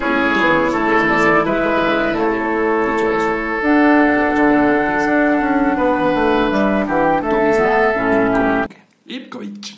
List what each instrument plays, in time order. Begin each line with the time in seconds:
0.00 bassoon C#4, clarinet E4, oboe G#4, flute C#5
0.40 bassoon B3
0.72 bassoon A3, oboe A4
1.09 flute D5
1.45 bassoon G#3, oboe B4, flute E5
2.12 bassoon A3, oboe A4, flute C#5
3.62 bassoon D4, clarinet D4, flute F#5
4.35 bassoon D3
5.05 bassoon D4
5.40 bassoon C#4
5.76 bassoon B3, oboe B4
6.14 bassoon A3
6.49 bassoon G3, flute E5
6.86 bassoon E3, oboe G4, flute F#5
7.04 flute G5
7.21 bassoon A3, oboe A4, flute E5
7.56 clarinet B3
7.94 bassoon A2, clarinet C#4
8.32 oboe G4